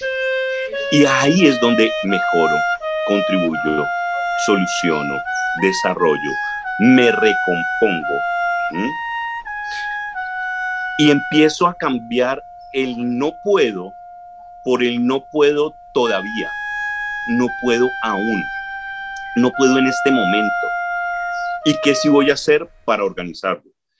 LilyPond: \new Staff \with { instrumentName = "clarinet" } { \time 4/4 \tempo 4 = 86 c''4 cis''4 dis''4 f''4 | dis''4 f''2~ f''8 fis''8 | ais''8 gis''4 fis''2 f''8~ | f''8 ais''4 gis''4 fis''4.~ |
fis''8 f''2.~ f''8~ | f''2. gis''4~ | gis''4 g''2. | f''2. dis''4 | }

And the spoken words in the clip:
Y ahí es donde mejoro, contribuyo, soluciono, desarrollo, me recompongo. Y empiezo a cambiar el no puedo por el no puedo todavía, no puedo aún, no puedo en este momento. ¿Y qué sí voy a hacer para organizarlo?